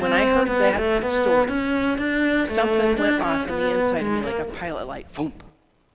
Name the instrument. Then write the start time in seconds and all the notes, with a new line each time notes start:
cello
0.00 C4
0.47 B3
0.77 A3
1.02 B3
1.48 C#4
1.98 D4
2.48 A3
2.97 D4
3.22 C#4
3.48 B3
3.99 G#3
4.23 A#3